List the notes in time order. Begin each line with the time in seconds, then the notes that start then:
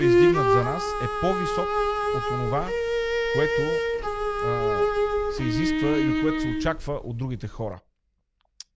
0.00 F4
0.33 G4
0.63 G#4
2.67 A#4
4.02 G#4
5.38 D#4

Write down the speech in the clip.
е издигнат за нас, е по-висок от това, което а, се изисква или което се очаква от другите хора.